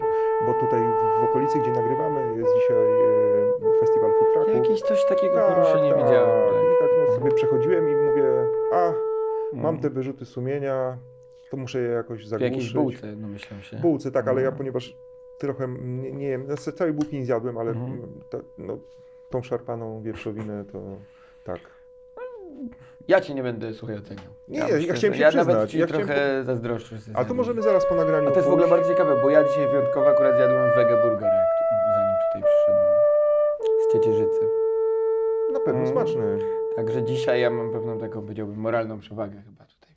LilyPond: \new Staff \with { instrumentName = "horn" } { \time 4/4 \tempo 4 = 50 a'2 b'4 a'4 | cis''4 b'4 a'2 | b'1~ | b'1~ |
b'1~ | b'2. cis''4~ | cis''4 d''4 e''4 d''4 | a'1 | }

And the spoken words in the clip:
bo tutaj w, okolicy, gdzie nagrywamy, jest dzisiaj e, festiwal food trucku. Jakieś coś takiego poruszyć nie widziałem. Tak. I tak no, Mhm. sobie przechodziłem i mówię, a mam Mhm. te wyrzuty sumienia, to muszę je jakoś W zagłuszyć. jakiejś bułce, no myślę się. Bułce, tak, ale ja Mhm. ponieważ trochę, nie, nie wiem, no, całej bułki nie zjadłem, ale Mhm. mm, ta, no, tą szarpaną wieprzowinę to tak. Ja cię nie będę słuchaj oceniał. Nie, ja chciałem że- się Ja przyznać, nawet ci ja chciałem trochę zazdroszczę. że sobie A to możemy zaraz po nagraniu A to jest w ogóle pójść. bardzo ciekawe, bo ja dzisiaj wyjątkowo akurat zjadłem wege burgera, tu, zanim tutaj przyszedłem. Z Ciecierzycy. Na pewno Mm. smaczny. Także dzisiaj ja mam pewną taką, powiedziałbym, moralną przewagę chyba tutaj.